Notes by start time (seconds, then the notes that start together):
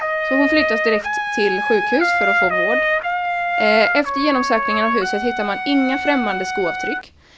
0.00 D#5
1.03 G#5
2.00 F5
2.50 D#5
3.02 F5
4.05 C#5
5.00 F#5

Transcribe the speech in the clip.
Så hon flyttas direkt till sjukhus för att få vård. Eh, efter genomsökningen av huset hittar man inga främmande skoavtryck.